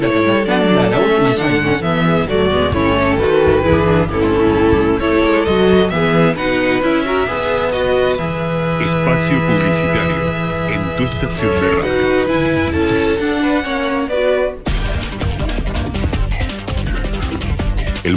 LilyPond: <<
  \new Staff \with { instrumentName = "violin" } { \time 4/4 \tempo 4 = 132 cis''4 d''4 e''4 fis''4 | e''4 d''4 cis''4 b'4~ | b'4 a'2 cis''4 | dis''4 e''4 fis''4 e''4~ |
e''4 dis''4 e''2~ | e''1~ | e''2 fis''4 gis''4 | a''4 fis''2 d''4 | }
  \new Staff \with { instrumentName = "violin" } { \time 4/4 a'1~ | a'8 gis'8 fis'4 e'8 a'4. | gis'4 e'2 a'4~ | a'4 gis'4 b'4. ais'8 |
b'1~ | b'1~ | b'4 cis''4 b'2 | a'4. b'8 cis''4 b'4 | }
  \new Staff \with { instrumentName = "viola" } { \time 4/4 e'4 d'4 cis'4 d'8 cis'8 | b4 a8 b8 cis'4 fis'4 | e'8 d'8 cis'2 e'4 | fis'4 b4 dis'4 e'8 fis'8 |
gis'4 fis'4 gis'2~ | gis'1~ | gis'4 a'4 fis'4 e'4~ | e'4 d'4 cis'4 fis'4 | }
  \new Staff \with { instrumentName = "cello" } { \time 4/4 a8 g8 fis4 a4 d4 | e4 fis8 gis8 a4 dis4 | e4 a,2 a8 gis8 | fis4 e4 b,4 cis'4 |
b2 e2~ | e1~ | e4 cis'4 dis'4 e'4 | cis'4 d'4 ais4 b4 | }
>>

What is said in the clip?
de la tanda. Tanda, la última y ya venimos. Espacio Publicitario en tu estación de radio. El